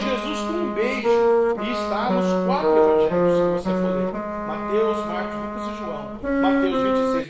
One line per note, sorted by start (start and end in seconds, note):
0.00 1.03 G#3
1.03 1.54 A#3
1.56 2.07 G#3
2.07 2.59 F#3
2.60 3.08 D#3
3.08 3.60 F3
3.64 4.11 F#3
4.11 6.18 G#3
6.22 6.70 C#4
6.70 7.21 C4